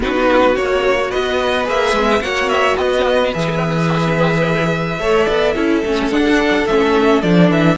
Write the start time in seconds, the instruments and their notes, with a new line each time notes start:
0.01 cello B3, viola D#4, violin F#4 B4
0.55 cello A#3, viola F#4, violin C#5
1.10 cello B3, violin B4 D#5
1.64 cello A#3, viola G#4, violin E5
1.92 cello G#3
2.21 cello A#3, viola F#4, violin C#5 F#5
2.49 violin E5
2.77 cello B3, violin B4 D#5
3.33 cello E3, viola G#4, violin E5
4.98 cello A3, viola A4, violin C#5
5.25 cello B3, violin D5
5.55 cello C#4, viola E4, violin A4
5.85 cello A3, viola C#4
6.10 cello D4, viola D4, violin F#5
6.66 cello A3, viola C#4, violin E5
7.21 cello F3, viola D4, violin D5
7.50 cello E3, violin E5